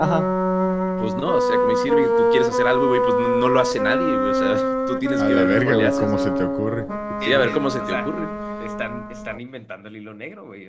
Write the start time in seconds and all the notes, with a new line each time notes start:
0.01 F#3
1.24 B3
1.88 A#3
2.50 B3
3.75 C4
5.04 C#4
5.64 C#3
6.88 G#3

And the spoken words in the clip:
Ajá. Pues no, o sea, como dice Irving, tú quieres hacer algo, güey, pues no, no lo hace nadie, güey. O sea, tú tienes A que la ver verga, cómo güey, haces, cómo güey. se te ocurre. Sí, a ver cómo o se te sea, ocurre. Están, están inventando el hilo negro, güey.